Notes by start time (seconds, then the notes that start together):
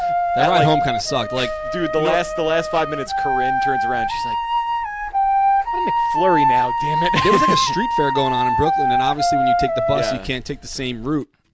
0.00 F5
1.04 D#5
3.06 G5
4.08 A#5
4.84 G#5
5.12 G5
5.65 A#5
6.14 A5
6.65 A#5
7.15 C6
7.66 A#5
8.14 A5
8.64 G5
9.17 F5
9.67 E5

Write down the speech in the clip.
that At, ride like, home kind of sucked. Like dude. The you know- last the last five minutes, Corinne turns around. She's like, "I want a McFlurry now, damn it!" there was like a street fair going on in Brooklyn, and obviously when you take the bus, Yeah. you can't take the same route.